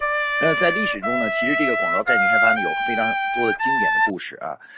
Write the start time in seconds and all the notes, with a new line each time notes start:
0.00 D5
1.02 E5
2.05 F5
2.55 G5
3.58 A5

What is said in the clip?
那在历史中呢，其实这个广告概念开发呢，有非常多的经典的故事啊。